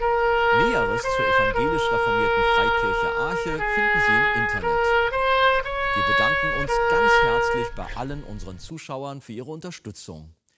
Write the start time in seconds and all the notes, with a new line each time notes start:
0.00 A#4
1.03 C5
1.54 A#4
3.58 G#4
4.62 A#4
5.11 C5
5.64 C#5
6.67 A#4